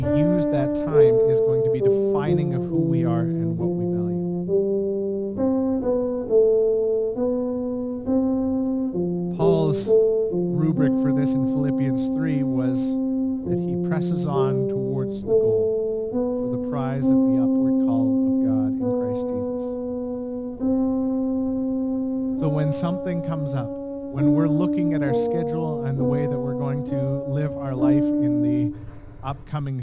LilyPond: \new Staff \with { instrumentName = "tuba" } { \time 4/4 \tempo 4 = 67 d'4 a4 g8 f8 e4 | f4 g4 c'8 b8 a4 | b4 c'4 f8 g8 a8 f8 | c'2. f4 |
g4 a4 b4 c'4~ | c'4 b2 c'4~ | c'4 cis'2 d'4 | ais4 b4 cis'4 d'4 | }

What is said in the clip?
use that time is going to be defining of who we are and what we value. Paul's rubric for this in Philippians 3 was that he presses on towards the goal for the prize of the upward call of God in Christ Jesus. So when something comes up, when we're looking at our schedule and the way that we're going to live our life in the upcoming